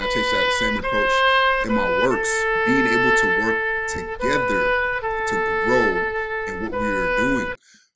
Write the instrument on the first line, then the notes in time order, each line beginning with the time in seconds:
oboe
0.00 B4
0.82 C5
1.68 B4
2.09 A4
4.19 B4
5.01 A4
6.72 B4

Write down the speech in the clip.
I take that same approach in my works. Being able to work together to grow in what we are doing.